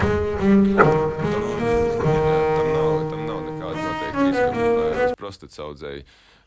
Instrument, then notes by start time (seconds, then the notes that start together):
double bass
0.00 G#3
0.39 G3
0.82 D#3
1.22 G#3
1.58 A#3
2.04 D#3
3.74 D#4
4.13 C#4
4.32 B3
4.53 A#3
4.94 B3